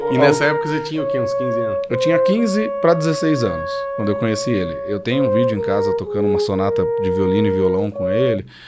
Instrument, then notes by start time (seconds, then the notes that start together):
horn
0.00 A#4
0.94 C#5
1.90 C5
2.36 C#5
5.09 C5
5.55 A#4
6.03 G#4
6.49 A#4
7.92 C#5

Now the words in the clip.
E nessa época você tinha o quê? Uns 15 anos? Eu tinha 15 para 16 anos, quando eu conheci ele. Eu tenho um vídeo em casa tocando uma sonata de violino e violão com ele,